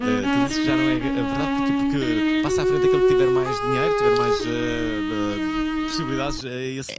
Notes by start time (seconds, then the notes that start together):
0.00 B3
0.23 C#4
0.49 D#4
1.00 C#4
2.01 D#4
2.46 F#4
3.45 G#4
4.40 D#4